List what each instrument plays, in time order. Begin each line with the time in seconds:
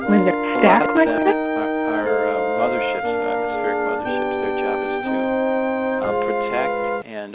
0.00 tuba D4, trombone F4, horn A#4, trumpet F5
1.02 trombone D#4, tuba D#4, trumpet G5
2.01 tuba A3, horn C5, trumpet F5
3.02 tuba A#3, trombone D4, horn A#4
3.50 horn G#4
4.04 tuba B3, horn G4, trumpet G5
5.03 tuba C4, trombone D#4, horn C5
6.02 tuba G#3, trombone F4, trumpet F5
6.53 horn B4